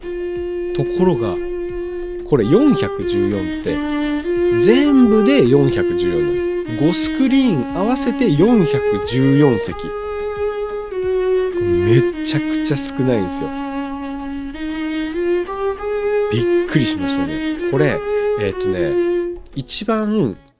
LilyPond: \new Staff \with { instrumentName = "viola" } { \time 4/4 \tempo 4 = 99 f'1 | g'4 f'8 dis'8 d'4 f'4 | g'4 f'2 dis'4 | cis'2 gis'4 ais'4 |
gis'2 fis'4 f'4 | dis'4 cis'2. | dis'4 f'8 g'8 gis'4 f'8 dis'8 | cis'8 dis'8 f'16 fis'16 gis'4 fis'8 f'4 | }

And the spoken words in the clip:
ところが これ414って 全部で414なんです。5スクリーン合わせて414席。これめちゃくちゃ少ないんですよ。びっくりしましたね。これえっ、ー、とね一番